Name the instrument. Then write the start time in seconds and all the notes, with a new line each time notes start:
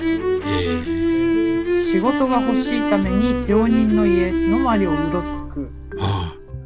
viola
0.00 E4
0.19 F#4
0.42 D4
0.63 B3
0.85 E4
1.65 F4
1.85 E4
2.04 D4
2.25 C4
2.64 D4
3.06 B3
3.49 A3
3.67 C4
3.90 F4
4.29 E4
4.68 D4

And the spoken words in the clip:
えー仕事が欲しいために病人の家の周りをうろつく。ああ、